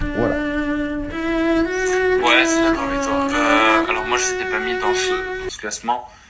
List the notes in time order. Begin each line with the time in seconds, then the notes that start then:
0.00 D4
1.11 E4
1.65 F#4
2.21 E4
2.75 C#4
3.31 D4
3.58 E4
3.84 F#4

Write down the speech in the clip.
Voilà. Ouais, c'est d'accord avec toi. Euh, alors moi, je n'étais pas mis dans ce, dans ce classement